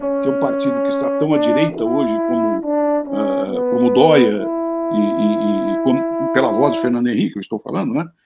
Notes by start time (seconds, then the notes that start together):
0.00 C#4
1.28 D4
1.75 E4
2.62 D4
3.04 C#4
3.47 B3
4.34 E4